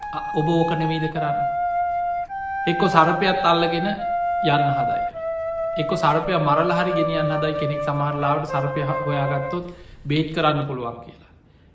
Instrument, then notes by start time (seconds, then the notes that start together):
flute
0.00 G#5
1.14 F5
2.27 G5
3.97 F5
5.12 E5
6.22 D5
8.47 C5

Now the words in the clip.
ඔබ ඕක නෙමේද කරන්න? එක්කො සරපයත් අල්ලගෙන යන්න හදයි. එක්ක සරපය මරල හරි ගෙනියන්න හදයි කෙනෙක් සමහරලාවට සරපය හොයාගත්තොත් බේට් කරන්න පුළුවන් කියලා.